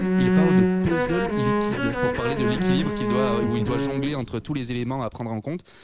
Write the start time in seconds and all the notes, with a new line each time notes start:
0.00 F#3
0.90 B3
1.09 A#3
1.29 G#3
1.76 C#4
1.93 B3
2.16 A#3
2.36 G#3
2.58 F#3
2.81 G#3
3.65 C#3